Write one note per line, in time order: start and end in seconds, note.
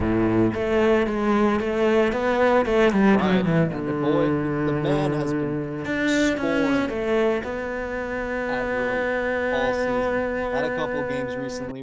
0.00 0.52 A2
0.54 1.06 A3
1.06 1.60 G#3
1.60 2.12 A3
2.12 2.65 B3
2.65 2.92 A3
2.92 3.19 G3
3.20 3.44 F#3
3.44 3.70 E3
3.73 5.85 D3
5.85 6.37 D4
6.37 6.89 C#4
6.89 7.42 A3
7.43 11.68 B3